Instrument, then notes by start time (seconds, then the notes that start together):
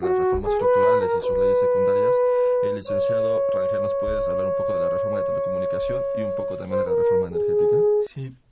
horn
0.01 F#4
0.43 G#4
0.60 B4
1.00 A#4
1.22 B4
2.85 C#5
6.69 C5
6.86 A#4
7.31 G#4